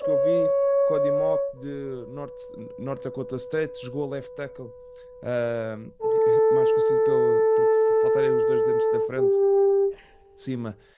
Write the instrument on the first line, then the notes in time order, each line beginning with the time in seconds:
horn
0.00 C#5
1.55 B4
6.00 A4
9.16 G4